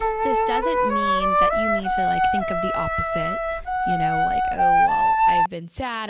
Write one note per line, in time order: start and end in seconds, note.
0.00 0.61 A4
0.61 0.89 B4
0.89 1.19 C#5
1.19 1.50 D5
1.50 1.80 E5
1.83 2.40 F#5
2.40 3.61 E5
3.64 4.55 F#5
4.57 4.87 G5
4.87 5.46 A5